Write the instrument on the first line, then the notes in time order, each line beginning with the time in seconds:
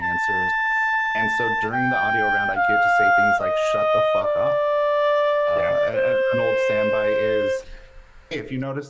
clarinet
0.00 A5
1.71 G5
2.55 F5
3.39 D#5
4.23 D5
5.92 C5